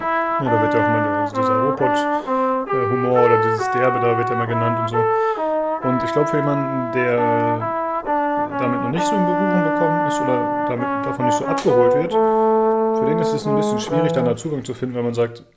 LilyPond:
\new Staff \with { instrumentName = "trombone" } { \time 4/4 \tempo 4 = 134 e'4 d'2 c'4 | d'4 c'4 g'4 a'4 | fis'2 e'4 a'4 | dis'4 e'2. |
d'4 e'4 d'4 cis'4 | d'1 | cis'4 d'8 cis'8 b4 a4~ | a2 gis4 e4 | }